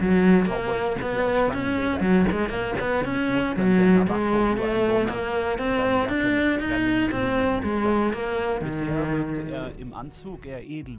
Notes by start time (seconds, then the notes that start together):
0.00 F#3
0.45 A#3
1.01 B3
1.53 C#4
2.00 F#3
2.31 G#3
2.49 A#3
2.80 B3
3.05 C#4
3.55 F#3
4.07 G#3
4.57 A3
5.09 A#3
5.58 C4
6.08 D4
6.59 D#4
7.11 C4
7.63 G#3
8.13 A#3
8.61 D#3